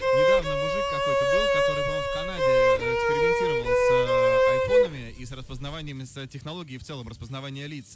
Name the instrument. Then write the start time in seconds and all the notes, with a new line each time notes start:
violin
0.00 C5
0.43 C#5
2.37 C5
2.79 A#4
3.65 B4
4.05 C5
4.68 B4